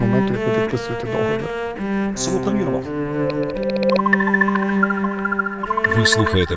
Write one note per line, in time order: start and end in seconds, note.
0.00 0.34 G3
0.34 0.70 A3
0.70 1.06 A#3
1.06 1.39 A3
1.39 1.75 A#3
1.78 2.14 G3
2.14 2.84 C3
2.84 3.54 D3
3.54 5.66 G3
5.66 6.36 A3